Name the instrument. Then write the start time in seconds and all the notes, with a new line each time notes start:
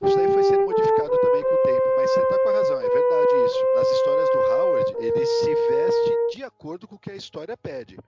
horn
0.01 G4
0.70 A4
1.08 B4
1.41 C5
2.81 B4
3.52 C5
4.94 A#4